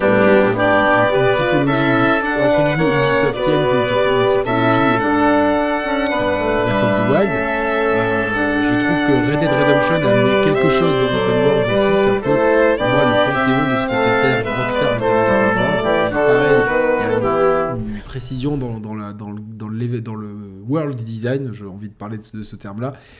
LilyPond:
<<
  \new Staff \with { instrumentName = "violin" } { \time 4/4 \tempo 4 = 108 g'4 d''2 e''4 | fis''2 d''2 | e''4 fis''2. | e''2. fis''4~ |
fis''4 d''2 e''8 d''8~ | d''2 c''4 d''4 | e''4 f''4 e''8 d''8 c''4 | d''4 a'4 b'8. a'16 g'4 | }
  \new Staff \with { instrumentName = "oboe" } { \time 4/4 d'4 g'4 b'4 a'4~ | a'8 b'8 cis''4 b'2 | a'2. b'4~ | b'4 a'2.~ |
a'4 g'4 b'4 c''4~ | c''4 b'4 a'4 g'4~ | g'4 a'4 b'4 a'4~ | a'8 g'8 fis'2 e'4 | }
  \new Staff \with { instrumentName = "horn" } { \time 4/4 b4 d'4 g'8 f'8 e'4 | d'4 cis'4 fis'4 g'4 | e'4 d'2.~ | d'4 cis'2 d'4~ |
d'2 g'2 | a'4 g'4 e'4 d'4 | c'2 b4 e'4 | a4 d'8 c'8 b2 | }
  \new Staff \with { instrumentName = "bassoon" } { \time 4/4 g4 b2 cis'4 | d'4 ais4 b2 | cis'4 d'4. cis'8 b8 a8 | g4 a2 d'4~ |
d'4 b4 g4 c'4 | fis4 g4 a4 b4 | c'4 a4 gis4 a8 g8 | fis8 e8 d4 dis4 e4 | }
>>